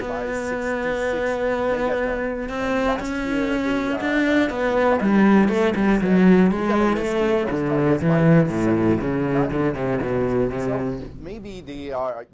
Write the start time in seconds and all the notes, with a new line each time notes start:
0.00 B3
2.49 C4
2.99 C#4
4.00 D4
4.49 B3
5.00 G3
5.48 A3
5.75 G3
6.01 F#3
6.51 G#3
6.97 A3
7.50 D3
8.01 E3
8.49 A2
9.00 C#3
9.51 D3
9.74 C3
10.02 B2
10.49 C3